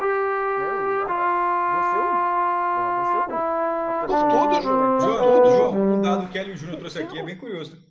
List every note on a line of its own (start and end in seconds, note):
0.00 1.06 G4
1.07 3.28 F4
3.28 4.08 E4
4.10 4.63 D4
4.63 5.16 C4
5.18 5.70 B3
5.70 6.23 G3